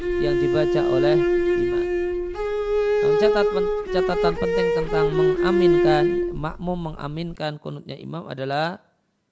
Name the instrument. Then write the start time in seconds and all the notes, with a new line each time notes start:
viola
0.00 F4
2.34 G#4
3.86 F#4
4.10 G#4
4.36 A#4
4.87 G#4
5.11 F#4
5.36 F4